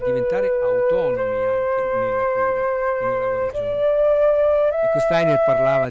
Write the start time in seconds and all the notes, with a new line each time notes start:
0.00 B4
1.16 C5
3.53 D5
4.71 E5